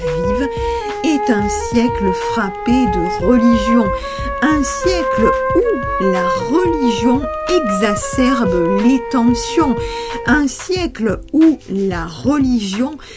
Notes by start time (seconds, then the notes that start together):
0.00 B4
0.40 A#4
0.80 G#4
1.60 A#4
2.40 G#4
3.20 C5
4.01 C#5
4.80 C5
5.63 C#5
6.02 C5
6.39 A#4
7.20 D#5
8.00 C#5
8.41 B4
8.80 A#4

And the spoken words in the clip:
vivent, est un siècle frappé de religion, un siècle où la religion exacerbe les tensions, un siècle où la religion